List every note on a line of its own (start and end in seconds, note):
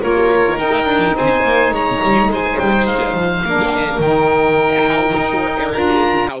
0.00 0.59 A#3
0.00 0.57 F4
0.00 1.16 A#4
0.00 0.58 C#5
0.57 3.43 D#4
0.57 0.85 D#4
0.57 1.15 G5
0.85 1.13 D4
1.14 1.42 C4
1.14 1.72 C5
1.14 1.74 G#5
1.43 1.71 A#3
1.71 1.99 G#3
1.71 2.30 C#5
1.71 2.31 A#5
2.02 2.27 G3
2.27 2.56 G#3
2.27 3.45 C5
2.34 2.58 G#5
2.58 2.87 G3
2.58 2.86 G5
2.86 3.14 G#3
2.86 4.00 F5
3.14 3.42 F3
3.44 3.99 A#3
3.44 4.02 D4
3.44 6.29 A#4
3.99 5.13 D#3
3.99 5.73 D#4
3.99 5.72 G5
5.16 5.73 D#4
5.73 6.29 D4
5.73 6.29 F4
5.73 6.29 A#5